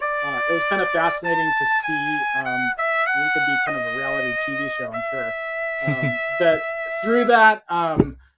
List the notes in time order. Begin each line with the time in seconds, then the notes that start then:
0.00 D5
1.23 A5
1.82 G#5
2.44 F#5
2.77 E5
3.06 F#5
3.66 D#5
4.92 E5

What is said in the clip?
uh, it was kind of fascinating to see. Um, we could be kind of a reality TV show, I'm sure. Um, but through that, um,